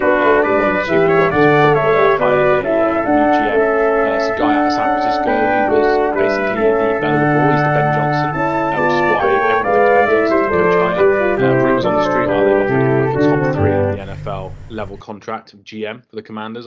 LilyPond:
<<
  \new Staff \with { instrumentName = "flute" } { \time 4/4 \tempo 4 = 137 b'4 d''4 e''4 fis''4 | e''4 d''4 e''4 fis''4 | e''2 fis''2 | g''4 fis''4 e''2 |
fis''2. a''4~ | a''4 g''4 f''4 e''4 | d''2 c''4 d''8 c''8 | b'4 a'2 g'4 | }
  \new Staff \with { instrumentName = "trumpet" } { \time 4/4 fis'4 b'4. cis''8 d''4 | cis''4 b'4 a'2~ | a'1 | b'4 fis'4 b'4 a'4~ |
a'1 | d''4 cis''4 d''4. c''8~ | c''4 b'4 g'4 a'4 | g'2 fis'4 d'4 | }
  \new Staff \with { instrumentName = "horn" } { \time 4/4 d'2 g'4 a'4~ | a'8 g'8 fis'4 e'4 d'4 | cis'2 d'2~ | d'2. cis'4 |
d'2. e'4 | f'4 g'8 a'8 b'4 e'4 | a'4 g'8 f'8 e'4 d'4~ | d'4 e'4 d'8 c'8 b4 | }
  \new Staff \with { instrumentName = "tuba" } { \time 4/4 b8 a8 g8 fis8 e4 d4 | a4 b4 cis'4 d'4 | a2 d'4 cis'4 | b4 a4 g4 a4 |
d2. cis'4 | b4 ais4 gis4 a8 g8 | f4 g4 c4 fis4 | g4 c4 d4 g,4 | }
>>